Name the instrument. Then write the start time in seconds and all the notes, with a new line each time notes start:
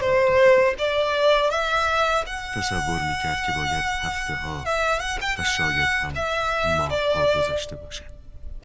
violin
0.00 C5
0.78 D5
1.50 E5
2.26 F#5
4.65 E5
4.99 F#5
5.21 G5
5.36 F#5
6.15 E5
6.89 D5